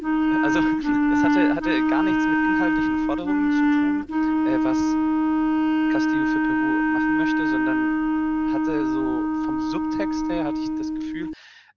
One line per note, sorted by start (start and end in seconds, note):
0.00 0.81 D#4
0.81 1.58 D4
1.58 3.20 D#4
3.22 4.03 D4
4.08 11.33 D#4